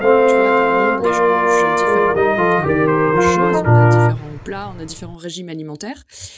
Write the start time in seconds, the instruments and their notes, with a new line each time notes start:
0.00 tuba A3, trombone C4, horn C5, trumpet F5
0.99 tuba A#3, trombone F4, horn A#4, trumpet D5
1.85 tuba G#3
2.14 tuba G3, trombone D#4, trumpet D#5
2.36 tuba F3, trombone F4, horn A4
2.62 tuba D#3, trombone G4, horn A#4, trumpet D5
2.86 trumpet C5
3.12 tuba F3, trombone F4
3.39 horn A4
3.52 trombone D#4
3.64 tuba A#2, trombone D4, horn F4, trumpet A#4